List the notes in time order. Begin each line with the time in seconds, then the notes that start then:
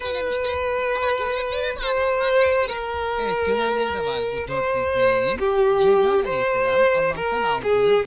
0.00 B4
1.81 C5
2.68 A#4
4.48 C5
5.39 G4
6.24 C5
7.16 A#4
7.63 G#4